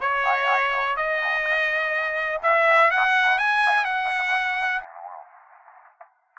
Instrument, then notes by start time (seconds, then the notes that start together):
trumpet
0.00 C#5
0.96 D#5
2.42 E5
2.91 F#5
3.38 G#5
3.84 F#5